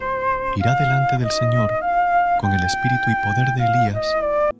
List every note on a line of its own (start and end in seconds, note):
0.00 0.58 C5
0.59 1.19 F5
1.21 1.81 D#5
1.81 2.41 F5
2.42 3.58 G5
3.58 3.88 F5
3.93 4.21 D#5
4.21 4.51 D5